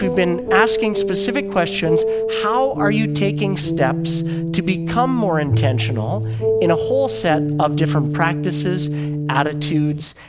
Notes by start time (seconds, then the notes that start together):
0.00 B3
0.46 A3
0.92 G3
1.85 A3
2.73 D3
3.63 E3
5.49 A2
6.39 A3
7.27 D3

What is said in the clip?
we've been asking specific questions How are you taking steps to become more intentional in a whole set of different practices attitudes,